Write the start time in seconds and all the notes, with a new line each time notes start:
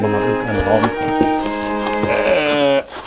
0.00 C4 D#4 G#4 G#5
0.46 A#3 D4 A#4
0.93 D#4 G5
1.39 G#3 C5 G#5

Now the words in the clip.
noch mal irgendeinen Raum. Äh,